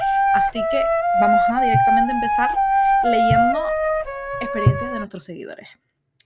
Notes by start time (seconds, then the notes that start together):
0.00 G5
0.55 E5
1.01 F5
1.54 G5
2.04 G#5
2.54 G5
3.04 F5
3.53 D#5
4.05 C#5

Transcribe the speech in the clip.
Así que vamos a directamente empezar leyendo experiencias de nuestros seguidores.